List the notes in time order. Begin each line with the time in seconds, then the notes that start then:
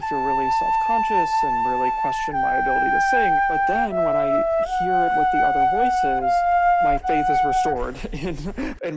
0.00 A5
2.32 G5
3.89 E5
4.65 F#5
6.20 F5
7.01 F#5